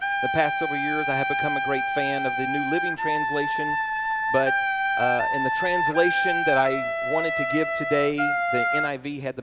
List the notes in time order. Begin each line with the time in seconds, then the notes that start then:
0.00 G5
2.97 A5
4.45 G5
5.19 A5
5.94 G5
6.64 E5
8.17 F5